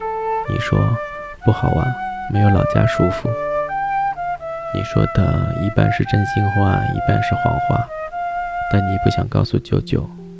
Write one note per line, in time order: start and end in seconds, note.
0.00 0.44 A4
0.44 1.36 D5
1.40 2.33 F#5
2.33 2.55 G5
2.55 2.74 D5
2.74 3.20 E5
3.23 3.68 D5
3.68 4.14 G5
4.15 4.38 F5
4.38 5.76 E5
5.76 5.99 F5
6.04 6.94 G5
6.94 7.86 F5
7.87 8.10 D#5
8.10 9.23 F5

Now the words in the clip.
你说不好玩，没有老家舒服。你说的一半是真心话，一半是谎话，但你不想告诉舅舅，